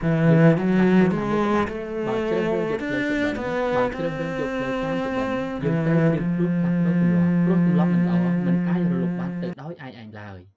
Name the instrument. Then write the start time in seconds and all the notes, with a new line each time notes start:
cello
0.02 E3
0.57 F#3
1.11 G#3
1.68 A3
2.79 D4
3.35 B3
3.93 C4
5.61 E3
6.18 F3